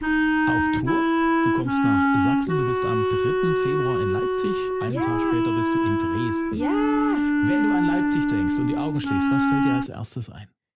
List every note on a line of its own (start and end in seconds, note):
0.01 0.83 D#4
0.84 1.64 E4
1.64 2.46 C#4
2.46 4.92 F#4
4.94 6.55 E4
6.55 9.02 D4
9.02 9.84 C#4